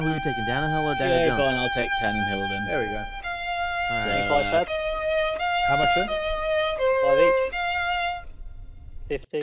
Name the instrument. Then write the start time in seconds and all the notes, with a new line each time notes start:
violin
0.00 G5
3.23 F5
4.67 D#5
5.39 F5
6.07 D#5
6.78 C5
7.52 F5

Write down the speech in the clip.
Who are you taking, Tannehill or Daniel yeah, Jones? go on. I'll take Tannehill then. There we go. All So- 25 uh, fab, How much so? five each. 50.